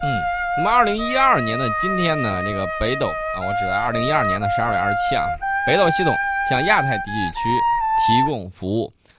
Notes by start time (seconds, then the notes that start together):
0.00 F5
0.97 D#5
3.40 F5
3.89 D#5
4.39 F5
5.39 G5
7.06 G#5
7.34 A#5
7.80 A5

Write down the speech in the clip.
嗯，那么二零一二年的今天呢，这个北斗啊，我指的二零一二年的十二月二十七啊，北斗系统向亚太地区提供服务。